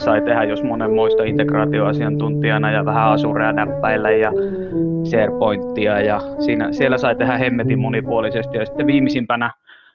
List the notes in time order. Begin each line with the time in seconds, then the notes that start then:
0.00 D4
0.82 A3
1.27 D3
3.01 D4
3.65 C#4
3.86 B3
4.04 A3
4.29 G3
4.49 F#3
4.71 E3
5.11 B3
5.95 C#4
6.36 D4
6.76 B3
7.17 C4
7.63 C3
8.05 C#4
8.75 D4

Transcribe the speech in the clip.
sai tehdä, jos monenmoista integraatioasiantuntijana ja vähän asurea näppäillä ja SharePointia ja siinä, siellä sai tehdä hemmetin monipuolisesti ja sitten viimeisimpänä